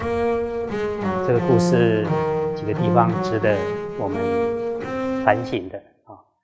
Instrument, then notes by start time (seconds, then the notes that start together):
double bass
0.00 A#3
0.70 G#3
1.03 F#3
1.38 F3
2.08 D#3
2.76 F3
3.12 F#3
3.45 G#3
4.12 A#3
4.84 C4